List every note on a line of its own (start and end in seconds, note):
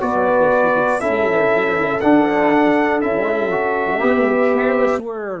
0.00 1.01 B3
0.00 1.00 F#4
0.00 1.01 B4
0.00 1.00 D5
1.00 2.01 C#4
1.00 2.00 E4
1.00 4.01 A4
1.00 2.00 E5
2.00 3.01 D4
2.00 3.02 D4
2.00 3.00 F#5
3.01 4.02 C#4
3.01 3.51 E4
3.01 5.00 E5
3.51 3.99 F#4
3.99 5.00 B3
3.99 4.99 G4
3.99 5.00 B4